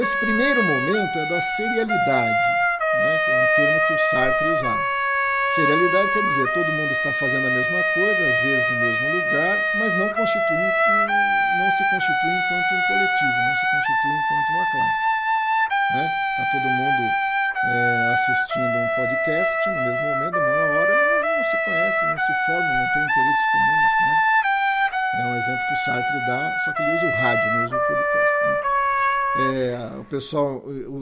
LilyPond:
\new Staff \with { instrumentName = "trumpet" } { \time 4/4 \tempo 4 = 65 cis''4 fis''4 f''4 dis''4~ | dis''4 cis''2 dis''4~ | dis''2. e''4 | g''4 fis''2 a''4~ |
a''4 g''2 fis''4 | e''2 d''4 e''4 | fis''4 a''4. g''8 fis''4~ | fis''4 e''4 d''4 cis''4 | }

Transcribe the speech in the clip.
esse primeiro momento é da serialidade, né? um termo que o Sartre usava. Serialidade quer dizer todo mundo está fazendo a mesma coisa, às vezes no mesmo lugar, mas não, constitui um, um, não se constitui enquanto um coletivo, não se constitui enquanto uma classe. Né? Tá todo mundo é, assistindo um podcast no mesmo momento, na mesma hora, mas não, não, se conhece, não se formam, não tem interesses comuns. Né? É um exemplo que o Sartre dá, só que ele usa o rádio, não usa o podcast. Né? É, o pessoal